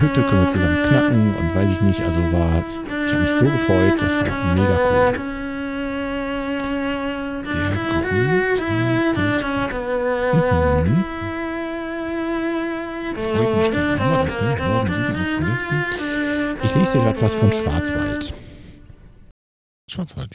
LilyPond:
\new Staff \with { instrumentName = "cello" } { \time 4/4 \tempo 4 = 105 cis'4 d'4 e'2~ | e'4 d'4 e'4 d'8 cis'8 | b4 cis'2.~ | cis'4 d'8 e'8 fis'4 e'4 |
d'8 cis'8 b2 e'4~ | e'2. a4 | d'8 c'8 ais8 c'8 d'8 dis'8 f'4 | d'4 c'4 a4 d'4 | }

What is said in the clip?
Hütte, können wir zusammen knacken und weiß ich nicht. Also war, ich habe mich so gefreut, das war mega cool. Der Grüntal Ultra. Mhm. Freudenstadt, wo haben wir das denn? Norden, Süden, Osten, Westen? Ich lese dir gerade was von Schwarzwald. Schwarzwald,